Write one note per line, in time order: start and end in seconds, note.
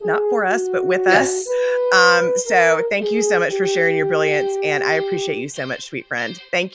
0.00 0.47 G#4
0.47 1.46 F#4
1.46 2.45 B4
2.45 2.95 A#4
2.99 3.49 G#4
3.49 5.49 G4